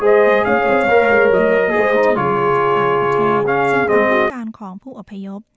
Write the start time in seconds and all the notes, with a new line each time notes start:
0.00 G#3 G#4 C5 D#5
0.44 C#4 C#5 F5
0.69 C4
0.88 A#3 A#4
1.11 G#3
1.30 F#3 D#5
1.70 G#4 C5
1.77 G#3
1.94 D#4
2.15 C#3 F4 G#4 C#5
3.46 C#4 F5
3.87 G#3 C4 D#5
4.09 F#4